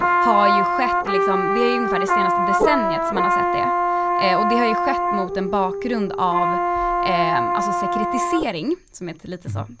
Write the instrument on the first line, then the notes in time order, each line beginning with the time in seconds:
trombone
0.00 F4
1.06 G4
2.08 F4
2.63 E4
3.17 F4
5.27 G4
6.30 F4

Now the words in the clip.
har ju skett, liksom, det är ungefär det senaste decenniet som man har sett det. Eh, och det har ju skett mot en bakgrund av eh, alltså sekretisering, som är ett lite så mm.